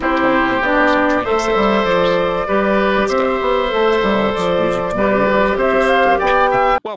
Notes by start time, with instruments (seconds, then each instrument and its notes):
0.00 bassoon C4, clarinet E4, oboe G4, flute C5
0.61 bassoon B3, clarinet D4, flute D5
1.23 bassoon A3, clarinet A4, oboe C5, flute E5
1.55 bassoon G3
1.84 bassoon F3, flute D5
2.47 bassoon G3, clarinet G4, oboe B4
3.08 bassoon C4, oboe C5, flute E5
3.41 bassoon B3
3.68 bassoon A3, clarinet A4
4.02 bassoon G3
4.33 bassoon F3, flute D5
4.94 bassoon G3, clarinet G4, oboe B4
5.55 bassoon C4, oboe C5, flute E5
5.87 flute F5
6.19 bassoon B3, oboe D5, flute G5
6.50 oboe E5